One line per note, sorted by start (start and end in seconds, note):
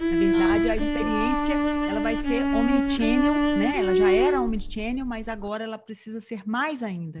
0.00 0.74 E4
0.78 2.24 D4
2.24 2.98 C#4
3.00 3.74 D4
3.74 4.48 F#4